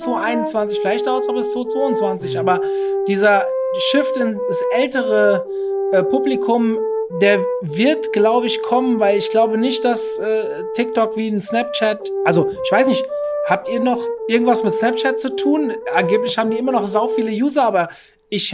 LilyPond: \new Staff \with { instrumentName = "horn" } { \time 4/4 \tempo 4 = 110 e'8 dis'8 gis'2 a'4 | g'2 c''2 | b'4 c''4 g'2 | a'4 b'4 a'2~ |
a'1~ | a'4 d''4 g'4 c''4 | d''4 c''8 ais'8 a'2 | g'8 a'8 b'4 a'8 gis'8 a'4 | }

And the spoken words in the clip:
2021, vielleicht dauert es auch bis 2022, mhm. aber dieser Shift in das ältere äh, Publikum, der wird, glaube ich, kommen, weil ich glaube nicht, dass äh, TikTok wie ein Snapchat, also ich weiß nicht, habt ihr noch irgendwas mit Snapchat zu tun? Angeblich haben die immer noch sau viele User, aber ich